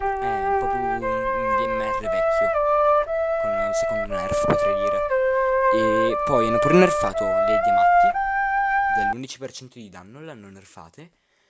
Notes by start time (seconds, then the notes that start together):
0.00 G4
1.00 C5
2.03 E5
2.53 D5
3.06 E5
4.09 D5
5.09 C5
6.09 D5
7.13 E5
7.60 F5
8.13 G5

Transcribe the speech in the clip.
è un po' più un, DMR vecchio, con un secondo nerf potrei dire. E poi hanno pure nerfato le diamatti dell'11% di danno, l'hanno nerfate.